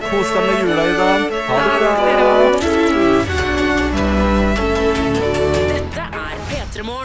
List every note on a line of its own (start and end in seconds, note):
0.00 0.66 A3
0.00 1.61 A4
0.00 0.66 C#5
0.00 0.65 E5
0.66 1.29 D4
0.66 1.31 D5
0.66 1.30 F#5
1.29 1.94 A3
1.29 1.96 C#5
1.29 1.95 E5
1.61 1.94 G4
1.96 2.61 B3
1.96 2.61 F#4
1.96 2.61 B4
1.96 2.61 D5
2.61 3.25 C#4
2.61 3.26 E4
2.61 2.93 A4
2.61 3.26 E5
2.93 3.26 G4
3.25 3.90 D4
3.25 4.57 D4
3.25 3.93 F#4
3.25 3.91 F#5
3.91 4.57 G3
3.91 4.55 B4
3.91 5.21 E5
4.55 5.19 A3
4.55 5.21 C#4
4.55 5.86 A4
5.19 5.84 D3
5.19 5.87 F#4
5.19 5.86 D5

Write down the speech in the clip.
Kos deg med jula, Ida. Ha det bra. dere også. Ha det. Dette er P3